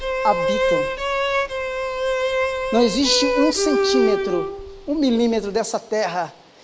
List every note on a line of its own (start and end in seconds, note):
0.00 0.97 C5
0.97 1.48 C#5
1.48 3.00 C5
3.03 3.54 B4
3.55 4.56 G4